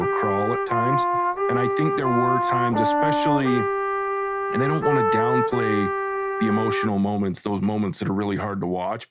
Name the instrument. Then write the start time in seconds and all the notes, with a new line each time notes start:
trombone
0.00 G4
0.69 F4
1.36 G4
2.03 F4
2.74 D4
3.44 G4
4.81 A4
5.51 G4